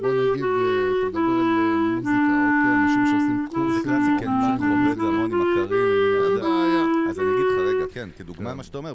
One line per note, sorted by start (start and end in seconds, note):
0.00 0.37 G4
0.38 1.11 F#4
1.12 2.02 E4
2.02 3.48 D4
3.51 3.83 E4
3.83 4.20 D4
4.22 4.58 C4
4.58 4.94 D4
4.95 5.29 E4
5.29 5.65 F4
5.68 6.40 G4
6.40 7.13 E4
7.14 7.88 F#4